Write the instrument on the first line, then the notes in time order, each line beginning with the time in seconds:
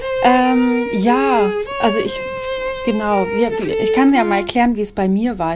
violin
0.00 C5
0.41 A#4
1.05 G#4
1.65 C#5
2.06 C5
3.09 A#4
3.50 A4
3.64 G4 A4
4.13 F4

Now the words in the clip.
ähm, ja, also ich Genau, wir, wir, ich kann ja mal erklären, wie es bei mir war.